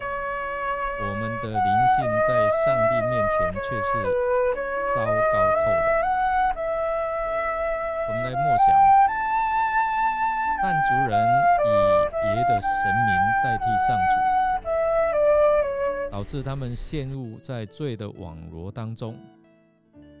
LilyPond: \new Staff \with { instrumentName = "flute" } { \time 4/4 \tempo 4 = 119 cis''2. fis''4 | dis''4 e''4 dis''4 cis''4 | b'4 cis''4 dis''4 e''4 | fis''4 e''2.~ |
e''8 f''8 g''4 a''2~ | a''4 g''4 f''4 d''4 | e''8 f''8 g''2 fis''4~ | fis''4 e''4 d''4 cis''4 | }